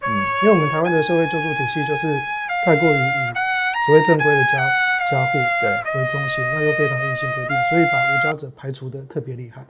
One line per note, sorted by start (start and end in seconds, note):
0.01 0.84 C#5
0.84 2.48 G#5
2.48 3.31 F5
3.34 3.74 F#5
3.74 4.16 A#5
4.19 4.58 G#5
4.58 4.99 F#5
4.99 5.83 F5
5.84 7.49 D#5
7.49 8.32 F5